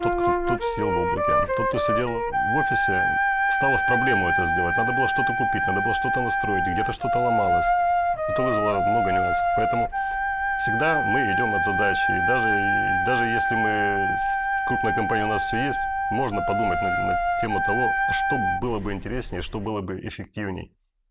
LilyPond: \new Staff \with { instrumentName = "flute" } { \time 4/4 \tempo 4 = 103 f'4 ais'4 d''8 c''8 d''8 ais'8 | g''1~ | g''1 | f''2 dis''4 f''4~ |
f''4 g''2.~ | g''1~ | g''1 | f''2 g''2 | }